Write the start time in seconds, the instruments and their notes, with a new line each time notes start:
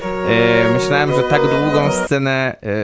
0.00 bassoon F#3, horn F#4, oboe A#4, violin C#5
1.06 bassoon B3, oboe B4, violin D#5
1.33 bassoon A#3
1.59 bassoon G#3, horn B3
1.82 bassoon F#3, oboe A#4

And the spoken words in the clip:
E, Myślałem, że tak długą scenę,